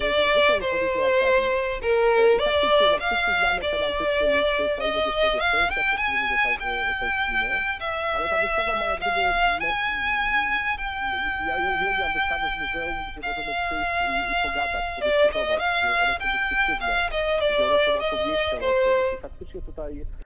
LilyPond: \new Staff \with { instrumentName = "violin" } { \time 4/4 \tempo 4 = 100 d''4 c''2 ais'4 | d''4 f''4 d''2 | dis''4 f''8 g''8 gis''4 g''4~ | g''4 e''2 f''4 |
gis''2 g''2~ | g''2 f''2~ | f''4 d''8 dis''8 f''4 g''4 | f''8 dis''8 d''4 dis''4 c''4 | }